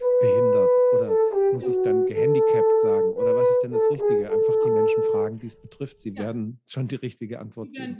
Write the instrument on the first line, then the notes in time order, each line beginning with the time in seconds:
horn
0.00 B4
1.07 A4
1.31 G4
1.62 F#4
2.13 A4
3.16 B4
3.71 A4
3.99 G#4
4.28 A4